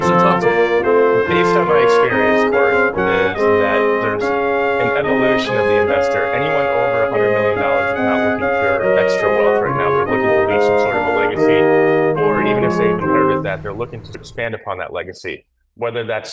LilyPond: <<
  \new Staff \with { instrumentName = "trumpet" } { \time 4/4 \tempo 4 = 143 a'4 d''4 c''2 | cis''4 dis''4 f''4 fis''4 | dis''2 f''2 | dis''4 gis''4 f''2~ |
f''4 dis''4 f''4 fis''4 | f''4 dis''2 cis''4 | dis''4 f''2 dis''4~ | dis''4 c''4 cis''4 c''4 | }
  \new Staff \with { instrumentName = "horn" } { \time 4/4 f'2. a'4 | ais'4 gis'2 ais'4 | gis'1~ | gis'4 c''4 cis''2~ |
cis''4 c''4 cis''4 dis''4 | cis''2 c''4 gis'4 | g'4 c''4 ais'8 gis'8 g'4~ | g'4 dis'4 gis'4 g'4 | }
  \new Staff \with { instrumentName = "trombone" } { \time 4/4 c'4 ais4 c'4 f'4~ | f'4 dis'4 cis'8 c'8 cis'4 | c'2 cis'2 | dis'4 gis'2.~ |
gis'1~ | gis'4 ais'4 gis'8 fis'8 f'4 | dis'2 d'4 ais4~ | ais4 gis2 c'4 | }
  \new Staff \with { instrumentName = "tuba" } { \time 4/4 f4 ais4 a4 f4 | ais4 c'4 cis'4 fis4 | gis2 cis'2 | c'4 gis4 cis'2~ |
cis'4 gis4 cis'4 c'4 | cis'4 fis4 gis4 cis4 | c'8 ais8 gis4 ais4 dis4~ | dis4 gis8 fis8 f4 dis4 | }
>>